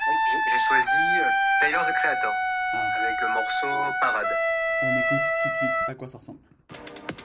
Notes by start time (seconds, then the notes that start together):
0.00 A5
0.86 G5
1.71 F#5
4.22 E5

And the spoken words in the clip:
j'ai choisi Tyler the Creator Ah. avec le morceau Parade. On écoute tout de suite à quoi ça ressemble.